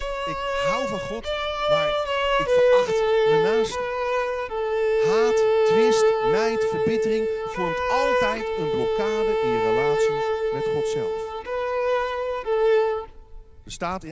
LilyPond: \new Staff \with { instrumentName = "violin" } { \time 4/4 \tempo 4 = 147 cis''2. d''4~ | d''4 cis''4 b'4 a'4~ | a'4 b'2 a'4~ | a'1~ |
a'2~ a'8 b'4.~ | b'8 a'2.~ a'8~ | a'1 | b'2~ b'8 a'4. | }